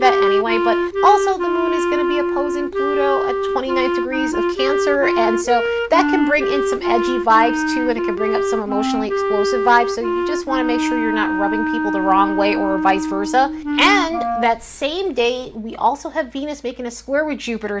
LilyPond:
\new Staff \with { instrumentName = "clarinet" } { \time 4/4 \tempo 4 = 132 g'4 f'4 g'4 f'4~ | f'2 g'2 | f'4 dis'8 f'8 g'4 f'4 | ais'4 d'4 g'4 f'4 |
dis'4. f'8 g'4 c'4 | g'2 f'4 dis'4~ | dis'1~ | dis'2 d'4 ais4 | }